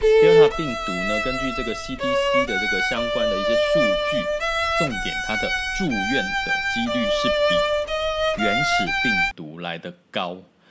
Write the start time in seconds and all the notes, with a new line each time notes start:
0.01 A4
0.51 E5
1.99 C#5
2.47 F#5
2.95 D5
4.39 E5
4.90 F#5
5.90 G5
6.86 D5
7.87 D#5
8.38 F5
8.86 G5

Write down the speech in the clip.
，Delta 病毒呢，根据这个 CDC 的这个相关的一些数据，重点它的住院的几率是比原始病毒来得高。